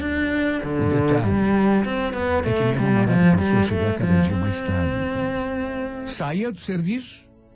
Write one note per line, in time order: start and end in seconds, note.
0.00 0.61 D4
0.63 1.23 D3
1.23 1.84 G3
1.84 2.13 C4
2.13 2.43 B3
2.43 2.74 A3
2.78 3.08 G3
3.08 3.38 F3
3.38 3.68 G3
3.69 4.00 A3
4.01 4.30 F3
4.30 6.13 C4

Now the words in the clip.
O detalhe é que meu namorado passou a chegar cada dia mais tarde em casa. Saía do serviço